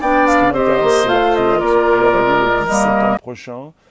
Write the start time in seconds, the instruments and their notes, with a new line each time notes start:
0.00 bassoon B3, clarinet D4, oboe D5, flute G5
0.27 flute F5
0.51 bassoon C4, clarinet G4, oboe C5, flute D#5
0.81 bassoon A#3
1.05 bassoon A3, clarinet F4, flute F5
1.35 flute D#5
1.59 bassoon A#3, oboe A#4, flute D5
2.13 bassoon G#3
2.66 bassoon G3, clarinet A#3, flute D#5